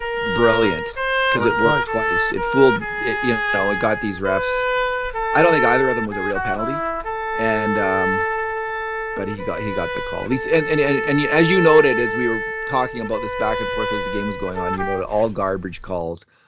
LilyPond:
\new Staff \with { instrumentName = "oboe" } { \time 4/4 \tempo 4 = 128 ais'2 c''4 ais'4 | a'4 ais'4 gis'2~ | gis'4 b'2 a'4~ | a'4 gis'8 fis'8 e'4 a'4~ |
a'1 | b'2 a'2~ | a'1 | b'2. a'8 g'8 | }